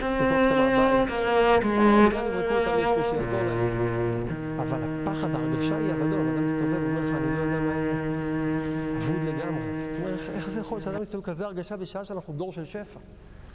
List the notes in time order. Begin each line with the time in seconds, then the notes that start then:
0.00 C4
1.08 A#3
1.62 G#3
2.11 A#3
3.18 A#2
4.30 D#3